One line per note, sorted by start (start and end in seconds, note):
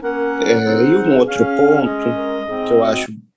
0.00 0.62 A#3
0.00 0.61 C#4
0.00 0.62 A#4
0.00 1.24 F#5
0.62 1.25 C4
0.62 1.23 D#4
0.62 2.15 G#4
1.23 2.46 C#4
1.23 1.85 C#4
1.23 1.84 F5
1.84 2.46 G#3
1.84 3.06 D#5
2.15 2.45 A#4
2.45 3.06 G#2
2.45 3.06 C4
2.45 2.76 G#4
2.78 3.06 F#4